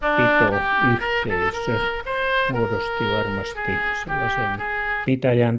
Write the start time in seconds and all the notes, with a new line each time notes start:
0.01 D4
0.51 G4
1.00 A#4
1.28 A4
1.52 A#4
2.05 C5
2.53 A#4
3.55 G#4
4.07 G4
4.58 G#4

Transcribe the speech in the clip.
pitoyhteisö muodosti varmasti sellaisen pitäjän